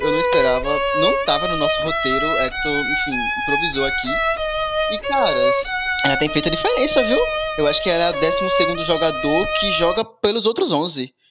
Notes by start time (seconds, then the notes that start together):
0.00 B4
0.64 C#5
1.26 D#5
1.88 E5
2.50 F#5
3.11 G#5
3.74 F#5
4.05 E5
4.36 D#5
5.03 C#5
5.64 F#5
6.26 D#5
8.13 C#5
8.74 D#5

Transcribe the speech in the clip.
Eu não esperava. Não estava no nosso roteiro. Hector, enfim, improvisou aqui. E, caras, ela tem feito a diferença, viu? Eu acho que ela é o 12 jogador que joga pelos outros 11.